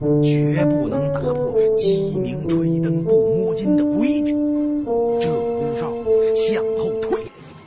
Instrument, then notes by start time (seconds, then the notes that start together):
tuba
0.01 D3
0.56 D4
0.91 C#4
1.23 B3
1.52 A3
1.82 G3
2.13 F#3
2.44 E3
3.05 A3
3.64 D4
4.86 A#3
6.04 A3